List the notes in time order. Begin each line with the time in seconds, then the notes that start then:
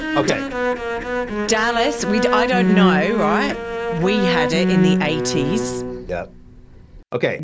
0.00 D#4
0.27 C#4
0.51 B3
0.76 A#3
1.02 B3
1.29 G#3
1.49 A#3
2.02 B3
2.51 F#3
3.00 G#3
3.51 A#3
4.01 B3
4.51 F#3
5.01 B2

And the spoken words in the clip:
Okay. Dallas. We. I don't know. Right. We had it in the eighties Yep. Okay.